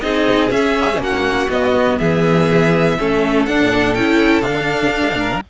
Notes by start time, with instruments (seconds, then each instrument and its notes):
0.00 cello C4, viola D#4, violin G#4 D#5
0.49 viola C#4, cello C#4, violin E5
0.97 cello A#3, violin F#4 F#5
1.49 cello B3, viola B3, violin D#5
1.98 cello E3, violin G#4 E5
2.98 cello A3, viola C#4, violin A4
3.45 cello D4, viola D4, violin F#5
3.94 cello C#4, viola E4, violin G5
4.41 cello D4, viola D4, violin F5
5.18 violin A#4